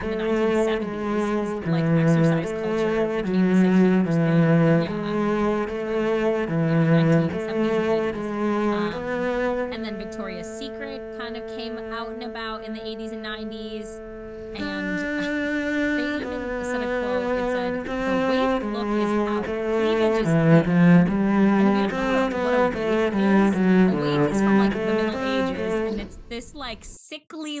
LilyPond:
\new Staff \with { instrumentName = "cello" } { \time 4/4 \tempo 4 = 74 a4 gis4 e4 a4 | fis4 e4 gis4 a4 | e4 a4 gis4 b4 | a1~ |
a2 d'2 | b2 c'4 gis4 | a4 e8 f8 g4 c'8 b8 | a8 g8 fis8 d8 g8 a8 c'8 a8 | }